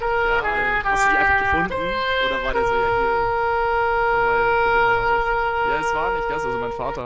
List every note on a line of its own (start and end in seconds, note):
0.00 0.42 A#4
0.42 0.84 G#4
0.84 1.68 G4
1.69 2.54 C5
2.54 6.97 A#4